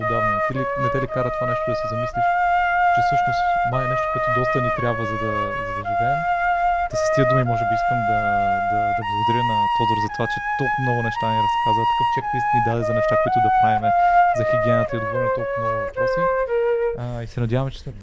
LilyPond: \new Staff \with { instrumentName = "flute" } { \time 4/4 \tempo 4 = 113 dis''4 cis''4 dis''2 | f''2. dis''4~ | dis''4 cis''2 f''4~ | f''4 dis''4 f''2~ |
f''4 ais''2 gis''4~ | gis''4 ais''2 gis''4 | dis''4 fis''4 f''4 dis''4 | cis''8 c''8 cis''4 c''4 ais'4 | }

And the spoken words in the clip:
отдавна? Не те, ли, не те ли кара това нещо да си замислиш? че всъщност май е нещо, което доста ни трябва, за да, за да живеем. Та с тия думи, може би, искам да, да, да благодаря на Тодор за това, че толкова много неща ни разказа, такъв чеклист ни даде за неща, които да правим за хигиената и отговори на толкова много въпроси. А, и се надяваме, че сме